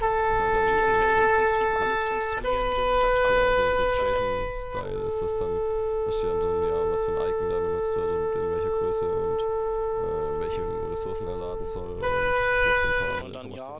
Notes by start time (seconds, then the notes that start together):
0.00 A4
2.43 B4
4.83 A4
12.02 B4